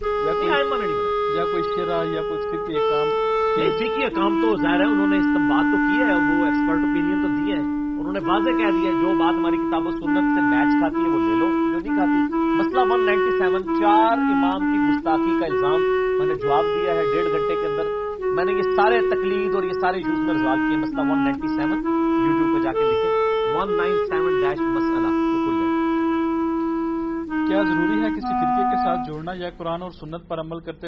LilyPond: \new Staff \with { instrumentName = "clarinet" } { \time 4/4 \tempo 4 = 66 gis'2. a'4~ | a'8 e'8 d'2.~ | d'4 e'2 d'4 | e'4 d'8 e'8 fis'4 e'8 cis'8 |
d'8 e'8 fis'4 gis'2 | fis'2 dis'4 cis'8 dis'8 | e'4 a'4 gis'8 fis'8 e'4~ | e'2 dis'4 b4 | }